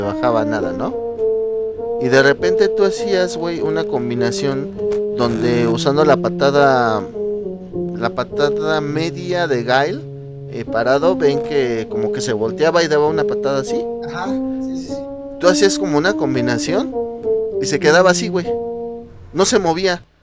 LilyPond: \new Staff \with { instrumentName = "tuba" } { \time 4/4 \tempo 4 = 101 dis'8 d'8 c'8 ais8 a4 ais4 | a4 ais4 gis4 g4 | gis4 e4 f4 ais4 | gis8 fis8 f8 fis8 gis4 cis4~ |
cis2 cis'8 c'8 ais4 | gis4 fis4 gis4 ais4 | c'4 cis'4 d'4 dis'8 d'8 | c'8 ais8 a8 g8 f4 ais4 | }